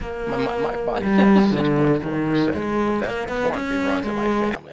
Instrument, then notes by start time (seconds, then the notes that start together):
cello
0.00 A#3
1.02 G3
1.51 D3
2.02 D#3
2.54 G#3
3.04 A#3
3.28 B3
3.54 C#4
4.03 G#3